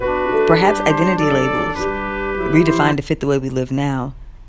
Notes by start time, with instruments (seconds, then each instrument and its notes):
0.00 tuba B3, saxophone D4, clarinet F#4, trumpet B4
0.31 tuba A3
0.58 tuba G3, clarinet G4
0.88 trumpet C5
1.16 tuba F#3, clarinet A4, trumpet D5
1.75 tuba G3, clarinet G4, trumpet B4
2.35 tuba F#3, saxophone E4
2.65 tuba E3, trumpet C5